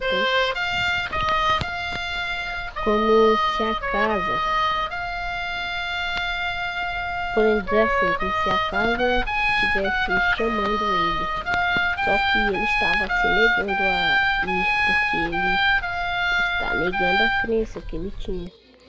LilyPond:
\new Staff \with { instrumentName = "oboe" } { \time 4/4 \tempo 4 = 110 c''4 f''4 dis''4 f''4~ | f''4 dis''2 cis''8 dis''8~ | dis''4 f''2.~ | f''2 cis''4 dis''4 |
f''8 fis''8 gis''4 fis''8 f''8 dis''4~ | dis''4 f''4 g''4 gis''4 | f''4 g''4. gis''4. | g''4 f''2 g''4 | }